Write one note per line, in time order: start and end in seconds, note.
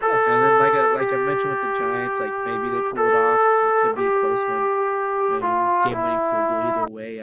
0.01 0.98 A4
0.98 2.95 G4
2.96 3.94 A4
3.96 5.41 G4
5.41 5.90 F4
5.91 6.88 E4